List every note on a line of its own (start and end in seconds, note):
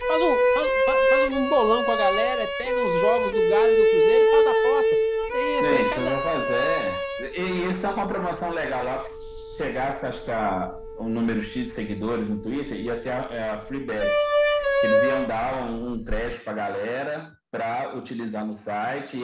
0.00 0.62 B4
0.62 1.28 C5
1.31 2.64 C#5
2.65 3.32 B4
3.32 5.29 A4
5.29 5.95 B4
5.98 7.28 C#5
7.28 13.95 A4
13.99 14.63 D5
14.63 15.29 C#5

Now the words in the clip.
Faz um, faz, faz um bolão com a galera, pega os jogos do Galo e do Cruzeiro e faz aposta. Isso. Gente, cada... fazer. E isso é uma promoção legal lá. Se chegasse, acho que a, o número X de seguidores no Twitter, ia ter a, é a Free Bet, que eles iam dar um, um crédito para a galera para utilizar no site e